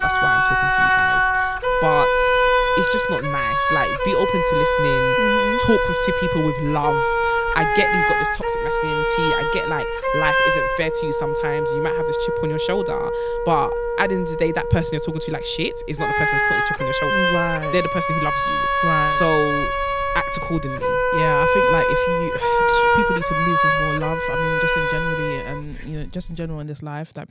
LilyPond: \new Staff \with { instrumentName = "oboe" } { \time 4/4 \tempo 4 = 75 fis'2 b'2 | cis''4 b'2.~ | b'8 ais'4 gis'4 ais'4.~ | ais'8 c''4 ais'2~ ais'8~ |
ais'1 | gis'4 c''4 cis''2~ | cis''2 b'2 | ais'4 cis''4 b'2 | }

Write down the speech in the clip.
That's why I'm talking to you guys. But it's just not nice. Like, be open to listening. Mm-hmm. Talk with two people with love. I get that you've got this toxic masculinity. I get like life isn't fair to you sometimes. You might have this chip on your shoulder, but at the end of the day, that person you're talking to like shit is not the person that's putting a chip on your shoulder. Right. They're the person who loves you. Right. So act accordingly. Yeah, I think like if you just people need to move with more love. I mean, just in generally and you know, just in general in this life, that